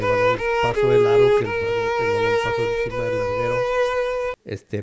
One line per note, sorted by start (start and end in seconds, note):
0.00 0.36 B4
0.37 0.74 A#4
0.75 1.44 G#4
1.44 2.89 A#4
2.89 4.34 B4